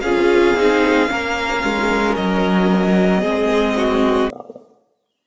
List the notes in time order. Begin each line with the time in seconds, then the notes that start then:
0.00 C#4 F4 G#4 F5
0.54 C4 D#4
1.07 A#3 C#4 A#4
1.63 G#3
2.15 F#3 D#5
3.20 G#3 C4 G#4
3.77 F#4